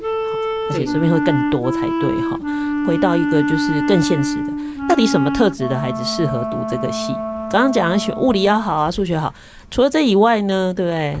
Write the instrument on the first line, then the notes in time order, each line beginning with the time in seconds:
clarinet
0.00 A4
0.82 D4
1.60 E4
2.40 D4
4.74 C#4
5.57 A3